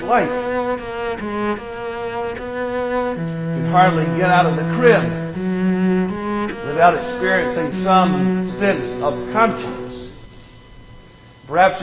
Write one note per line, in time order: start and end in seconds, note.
0.00 0.79 B3
0.79 1.18 A#3
1.20 1.56 G#3
1.56 2.35 A#3
2.38 3.16 B3
3.16 5.33 E3
5.34 6.09 F#3
6.09 6.48 G#3
6.51 6.91 A#3
6.91 7.70 B3
7.70 8.49 F#3
8.49 10.07 B2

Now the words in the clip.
like. You can hardly get out of the crib without experiencing some sense of conscience. Perhaps